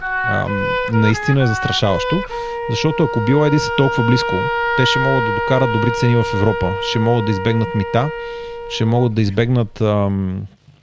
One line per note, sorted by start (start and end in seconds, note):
0.00 0.45 F#4
0.46 0.92 B4
0.92 1.12 A#4
1.12 1.35 G#4
1.38 1.81 F#4
1.81 2.27 B4
2.29 9.11 A#4